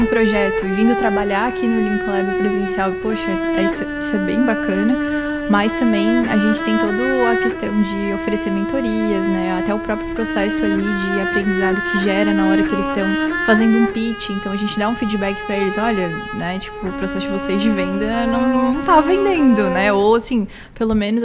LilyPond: \new Staff \with { instrumentName = "cello" } { \time 4/4 \tempo 4 = 96 a'4 g'4 fis'2~ | fis'4 e'4 d'2~ | d'4 e'4 d'8 e'8 fis'4 | e'1~ |
e'16 dis'4 f'4 fis'8 f'8 dis'8.~ | dis'16 cis'8 dis'8 f'8 g'8 gis'4.~ gis'16~ | gis'2. cis'4~ | cis'4 c'4 cis'4 c'4 | }